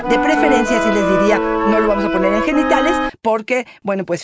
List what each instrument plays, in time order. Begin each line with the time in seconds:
0.00 bassoon B3, clarinet D4, oboe B4, flute F#5
0.35 bassoon A3
0.63 bassoon G#3, clarinet E4, flute E5
0.98 flute D5
1.27 bassoon A3, flute C#5
1.58 oboe A4
1.87 bassoon E4, flute B4, oboe B4
2.20 oboe C#5
2.48 bassoon C4, clarinet D#4, oboe D#5, flute G#5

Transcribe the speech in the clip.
De preferencia, sí les diría, no lo vamos a poner en genitales porque, bueno, pues